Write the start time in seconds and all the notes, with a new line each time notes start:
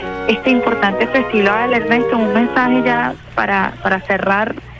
0.00 F#3 C#4 A#4 F#5
0.43 G#3 B3 G#4 F5
0.65 A#3 C#4
0.88 B3 D#4 F#4 D#5
1.10 F4 G#4
1.31 F#3 F#4 A#4 C#5
1.76 D#3 A#3 D#5
1.97 G3 C#5
2.15 G#3 B3 D#4 B4
2.40 C#4 F4
2.60 D#3 D#4 G4 A#4